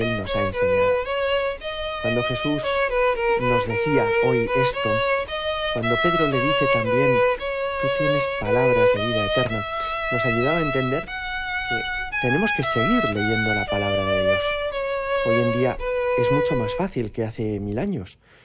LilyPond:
\new Staff \with { instrumentName = "violin" } { \time 4/4 \tempo 4 = 114 dis''8 cis''8 b'4 cis''4 dis''4~ | dis''4 cis''8 b'8 ais'8 b'8 ais'4~ | ais'8 b'8 cis''4 dis''4 e''4 | cis''4 b'4 cis''2 |
b'4 dis''4 e''2~ | e''4 fis''2 gis''4 | e''4 fis''4 d''2 | cis''2 b'2 | }